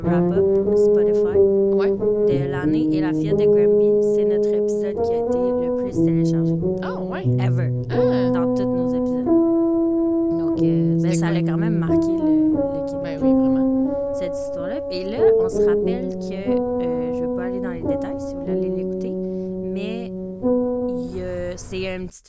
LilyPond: \new Staff \with { instrumentName = "tuba" } { \time 4/4 \tempo 4 = 91 f8 g8 gis4 g4 gis8 cis8 | dis4 gis2~ gis8 ais8 | b4 e4 fis4 b,4 | b2 e'2 |
e2 e'8 dis'8 cis'4 | c'4 cis'2 a8 gis8 | fis4 b2 cis'4 | fis2. b4 | }